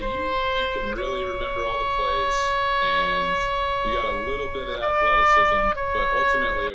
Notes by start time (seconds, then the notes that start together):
0.00 C5
0.96 C#5
4.81 D5
5.75 C#5